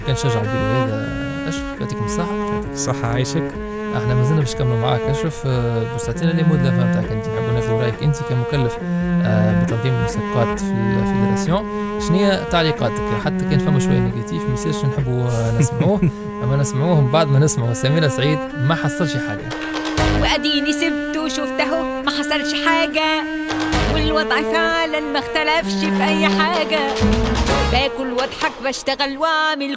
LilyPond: \new Staff \with { instrumentName = "cello" } { \time 4/4 \tempo 4 = 68 ais8 c'8 cis'4 gis4 cis4 | gis4 a4 ais4 f4 | a4 ais4 f4 ais8 gis8 | g4 gis4 ais8 gis8 fis4 |
gis4 ais4 gis2 | c'4 d'4 dis'4 d'4 | c'4 d'4 dis'4 a4 | ais4 g4 a4 ais4 | }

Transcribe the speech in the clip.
كان نشجع البيرو. هذا أشرف يعطيكم الصحة. يعطيك الصحة عايشك. أحنا مازلنا باش نكملوا معاك أشرف. آه، باش تعطينا les mots de la fin تاعك. أنت نحبوا ناخذوا رأيك أنت كمكلف آه، بتنظيم المسابقات في ال fédération. شنو هي تعليقاتك؟ حتى كان فما شوية négatif message نحبوا آه، نسمعوه. أما نسمعوهم بعد ما نسمعوا سميرة سعيد ما حصلش حاجة. وأديني سبته وشفته ما حصلش حاجة. والوضع فعلا ما اختلفش في أي حاجة. باكل واضحك بشتغل وأعمل